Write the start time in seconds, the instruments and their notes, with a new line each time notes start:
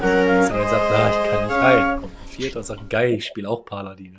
0.00 bassoon F#3, viola C#4 A#4, clarinet F#5
0.26 clarinet F5
0.49 bassoon G#3, viola G#4 C5, clarinet D#5
1.47 bassoon C#4, viola C#5, clarinet F5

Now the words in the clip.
Kommt der nächste rein und sagt, na, ich kann nicht heilen. Kommt ein vierter und sagt, geil, ich spiele auch Paladin.